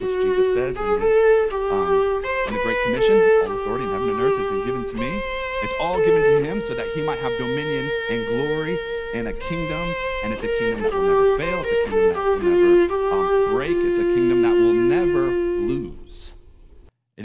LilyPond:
\new Staff \with { instrumentName = "viola" } { \time 4/4 \tempo 4 = 121 fis'4. gis'8 a'4 g'4~ | g'8 c''8 b'4 a'4 g'4~ | g'2 c''2 | a'4 ais'2.~ |
ais'2. c''4~ | c''4 ais'8. a'16 g'4 c''8 ais'8 | a'8 g'8 f'4 g'4. f'8~ | f'1 | }